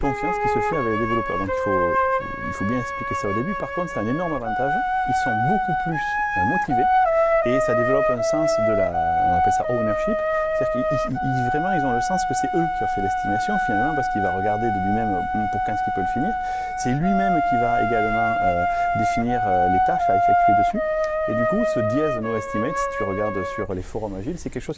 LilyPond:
\new Staff \with { instrumentName = "flute" } { \time 4/4 \tempo 4 = 81 gis'4 cis''4 c''4 cis''4~ | cis''2 fis''2 | gis''4 fis''8 e''8 dis''4 e''4 | fis''4 dis''2 fis''4~ |
fis''1~ | fis''2. f''4~ | f''2 fis''4 f''4 | dis''2 cis''2 | }